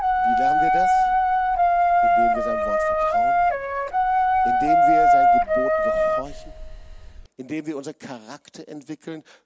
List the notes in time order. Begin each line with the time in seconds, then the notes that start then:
0.00 F#5
1.56 F5
2.34 D#5
3.11 F5
3.50 C#5
3.91 F#5
4.67 F5
5.46 D#5